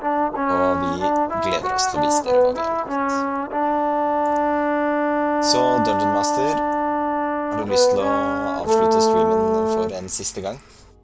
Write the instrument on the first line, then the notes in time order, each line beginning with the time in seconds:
trombone
0.00 D4
0.35 C#4
0.99 D4
1.29 E4
1.62 F#4
1.94 D4
2.24 B3
2.54 E4
2.86 C#4
3.51 D4
7.67 B3
7.99 C#4
8.64 A3